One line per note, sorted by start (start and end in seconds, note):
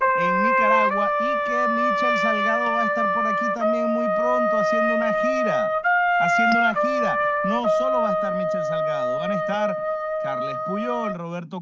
0.00 0.90 C5
0.90 3.59 D5
3.60 5.83 D#5
5.83 6.73 F5
6.74 7.63 D5
7.63 11.19 D#5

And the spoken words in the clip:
en Nicaragua y que Michel Salgado va a estar por aquí también muy pronto haciendo una gira. Haciendo una gira. No solo va a estar Michel Salgado, van a estar Carles Puyol, Roberto